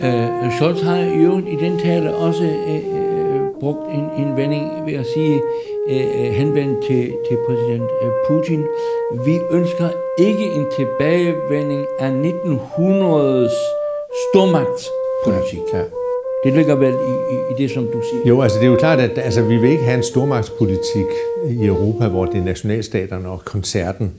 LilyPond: \new Staff \with { instrumentName = "horn" } { \time 4/4 \tempo 4 = 85 f'4 g'4 gis'2 | g'4 dis'2 ais'4 | gis'2 ais'4 c''4 | ais'4 c''2.~ |
c''2 d''2 | b'4 c''4 a'8 b'8 c''4~ | c''4 ais'4 c''4 ais'4~ | ais'8 a'8 ais'4. a'8 f'4 | }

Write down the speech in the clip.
Uh, Scholz har jo i den tale også uh, brugt en, en vending ved at sige, henvendt til, til præsident Putin, vi ønsker ikke en tilbagevending af 1900's stormagtspolitik. Ja, ja. Det ligger vel i, i, i det, som du siger. Jo, altså det er jo klart, at altså, vi vil ikke have en stormagtspolitik i Europa, hvor det er nationalstaterne og koncerten,